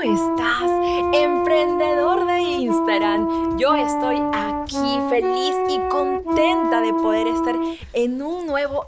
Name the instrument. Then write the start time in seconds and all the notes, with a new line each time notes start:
saxophone
0.00 E4
0.55 F4
2.62 E4
3.63 D4
4.67 C#4
5.17 F#4
6.22 E4